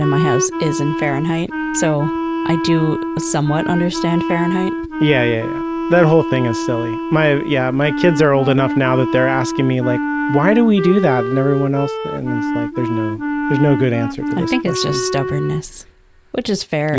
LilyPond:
\new Staff \with { instrumentName = "clarinet" } { \time 4/4 \tempo 4 = 123 fis'4 e'2 dis'4 | e'2. dis'4 | e'2 dis'4 e'4~ | e'1 |
d'4 c'8 d'8 e'2 | d'2 g'2 | a'4 d'4 e'4 d'4~ | d'8 cis'8 d'8 e'8 fis'2 | }